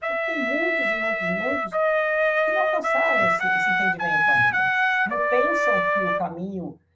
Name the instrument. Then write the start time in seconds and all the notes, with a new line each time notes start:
trumpet
0.02 E5
1.72 D#5
2.82 E5
3.39 F#5
3.98 G#5
4.52 F#5
5.10 D5